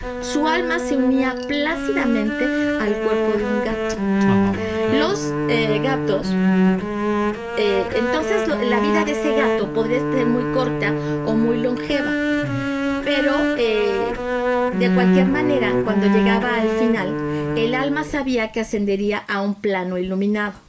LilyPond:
\new Staff \with { instrumentName = "cello" } { \time 4/4 \tempo 4 = 106 b2. cis'4 | d'4 a4 b8 a8 g4 | a4 d2 fis4 | gis4 ais4 b8 a8 gis4 |
a4 d2.~ | d4 d'4 cis'4 d'4 | ais4 b4 fis4 b,4 | g4 a4 d2 | }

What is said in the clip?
su alma se unía plácidamente al cuerpo de un gato. Los eh, gatos, eh, entonces lo- la vida de ese gato podría ser muy corta o muy longeva, pero eh, de cualquier manera, cuando llegaba al final, el alma sabía que ascendería a un plano iluminado.